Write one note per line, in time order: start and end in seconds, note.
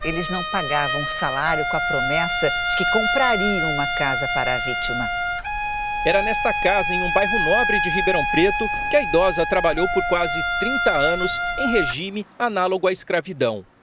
0.01 1.44 D#5
1.44 5.42 F5
5.44 9.76 G#5
9.76 11.93 F5